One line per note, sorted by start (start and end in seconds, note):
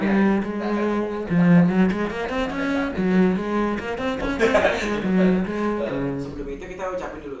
0.00 0.42 G3
0.43 1.27 G#3
1.29 1.69 F3
1.69 1.90 F#3
1.91 2.10 G#3
2.10 2.29 A#3
2.29 2.50 C4
2.50 2.92 C#4
2.97 3.36 F#3
3.36 3.78 G#3
3.79 3.97 A#3
3.97 4.18 C4
4.20 4.40 C#4
4.40 4.61 C4
4.64 4.81 A#3
4.81 5.02 G#3
5.03 5.45 F#3
5.45 5.87 G#3
5.89 6.31 C#3